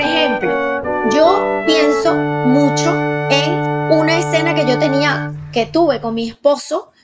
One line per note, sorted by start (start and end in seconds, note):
0.00 0.41 B3
0.00 0.41 D4
0.00 0.41 B4
0.00 0.40 G5
0.40 0.82 A#3
0.40 0.84 C#4
0.40 0.84 C#5
0.40 0.81 F#5
0.82 1.02 B3
0.82 1.64 D4
0.82 1.22 F#4
0.82 1.24 D5
1.02 1.22 A3
1.22 1.63 G3
1.22 1.63 B4
1.22 2.05 E5
1.63 2.03 A3
1.63 2.05 C#4
1.63 5.33 A4
2.03 5.32 D3
2.03 5.35 D4
2.03 5.34 F#5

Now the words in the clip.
ejemplo, yo pienso mucho en una escena que yo tenía, que tuve con mi esposo